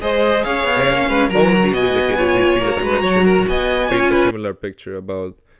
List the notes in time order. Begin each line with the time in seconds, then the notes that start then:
0.00 G#3 G#4 C5 D#5
0.43 C#4 C#5 F5
0.63 B3
0.87 A#3 C#4
1.08 G#3 B4
1.28 F#3 F#4 A#4 A#5
1.73 B3 D#5 G#5
2.17 F4 C#5
2.57 A#3 F#4 A#5
2.80 G#3 B4
3.02 F#3 C#5
3.24 A#4
3.47 B3 D#5 G#5
3.89 C#4 F4 C#5
4.10 B4